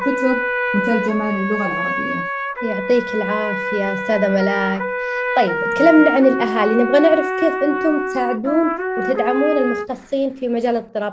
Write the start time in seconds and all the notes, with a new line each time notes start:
0.00 B4
1.08 C#5
2.56 B4
4.38 A#4
4.79 B4
5.47 A#4
6.21 F#4
8.45 E4
8.78 F#4
9.16 G#4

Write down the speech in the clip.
كتب مترجمة للغة العربية. يعطيك العافية أستاذة ملاك. طيب تكلمنا عن الأهالي. نبغى نعرف كيف أنتم تساعدون وتدعمون المختصين في مجال اضطراب